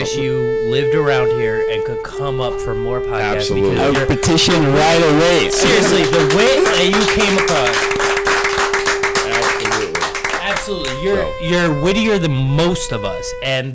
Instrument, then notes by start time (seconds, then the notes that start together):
viola
0.00 A4
2.12 G4
10.36 C5
12.47 B4